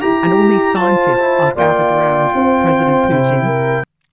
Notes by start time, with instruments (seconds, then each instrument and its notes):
0.00 tuba E4, trombone G4, horn G4, trumpet A#5
0.75 tuba F4, trombone F4, horn C5, trumpet A5
1.18 trombone E4
1.55 tuba A#3, trombone F4, horn D5, trumpet G5
2.34 tuba C4, horn C5
3.10 tuba C3, trombone E4
3.45 horn A#4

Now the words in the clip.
and all these scientists are gathered around President Putin